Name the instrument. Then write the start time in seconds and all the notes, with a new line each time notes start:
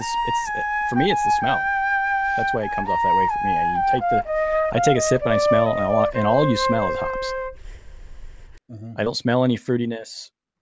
flute
0.00 A#5
0.46 G#5
0.94 G5
1.08 G#5
1.41 G5
2.61 G#5
2.85 A#5
3.29 G#5
3.75 G5
3.99 F5
4.25 D#5
4.74 F5
4.95 D#5
5.20 D5
5.65 D#5
5.88 D5
6.13 C5